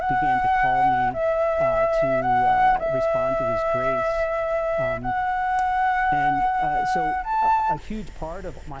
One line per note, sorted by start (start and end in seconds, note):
0.00 1.11 F#5
1.13 2.22 E5
2.22 2.77 F#5
2.79 5.01 E5
5.01 7.23 F#5
7.23 7.79 A5